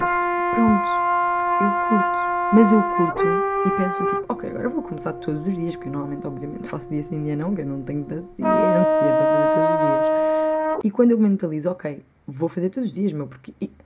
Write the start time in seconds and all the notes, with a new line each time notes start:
0.00 F4
3.17 G4
4.22 F4
8.42 D#4